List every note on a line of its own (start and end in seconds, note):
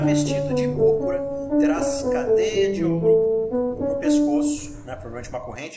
0.00 0.25 D4
0.27 0.49 C#4
0.49 0.74 B3
0.77 0.99 A3
0.99 1.50 C#4
1.50 1.75 D4
1.77 2.03 C#4
2.03 2.26 B3
2.26 2.51 A3
2.54 2.76 G3
2.76 3.01 E3
3.01 3.51 A3
3.51 3.76 B3
3.79 4.03 C#4
4.03 4.53 D4